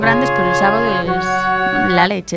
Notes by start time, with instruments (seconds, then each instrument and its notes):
0.00 tuba C#3, trombone F4, oboe G#4, clarinet C#5
1.03 tuba F#3, trombone F#4, oboe C#5, clarinet F#5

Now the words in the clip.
grandes, pero el sábado es la leche.